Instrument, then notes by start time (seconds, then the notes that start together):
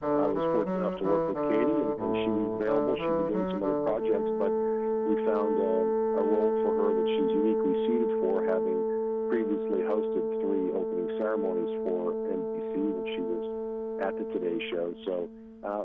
bassoon
0.01 D3
0.34 E3
0.64 F#3
1.03 E3
1.33 D3
1.96 A2
2.65 D3
2.97 E3
3.33 F#3
3.60 D3
3.95 A3